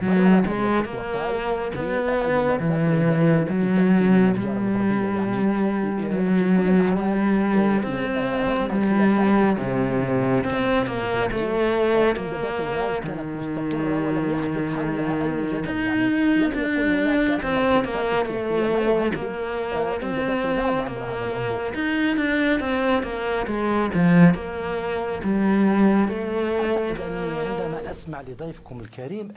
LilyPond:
\new Staff \with { instrumentName = "cello" } { \time 4/4 \tempo 4 = 69 fis8 gis8 ais4 b4 e4 | fis4 g2 fis4 | g4 c'4 g4 c4 | c'8 ais8 a4 ais4 dis4~ |
dis2 dis'4 d'4 | c'8 ais8 a4 ais4 c'4 | ais4 dis'8 d'8 c'8 ais8 gis8 f8 | ais4 g4 a4 ais4 | }